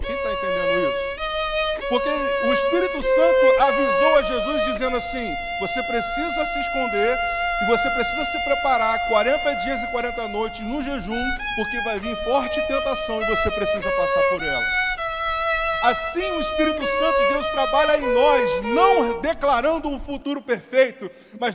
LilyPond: \new Staff \with { instrumentName = "violin" } { \time 4/4 \tempo 4 = 100 cis''2 dis''4 cis''4~ | cis''4 c''4 cis''4 dis''4 | f''1~ | f''1~ |
f''2~ f''8 fis''8 gis''4 | dis''2 e''8 dis''8 cis''4 | fis''4 e''2 dis''4 | cis''4 dis''4 b'4 ais'4 | }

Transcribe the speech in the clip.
Quem está entendendo isso? Porque o Espírito Santo avisou a Jesus dizendo assim: você precisa se esconder e você precisa se preparar 40 dias e 40 noites no jejum, porque vai vir forte tentação e você precisa passar por ela. Assim o Espírito Santo de Deus trabalha em nós, não declarando um futuro perfeito, mas